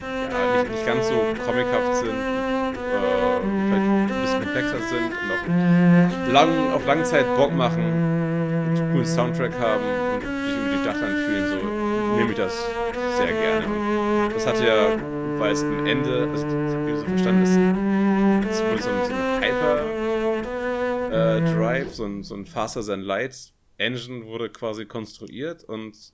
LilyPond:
\new Staff \with { instrumentName = "cello" } { \time 4/4 \tempo 4 = 88 c'8 b8 a4 b4 c'4 | b4 g4 c'8 d'8 e'8 f'8 | f4 c'4 b4 e4~ | e2 b4 cis'4 |
d'4 gis4 ais4 b8 a8 | gis4 a4 d2~ | d4 fis4 g4 a8 b8 | c'8 b8 a4 b4 e4 | }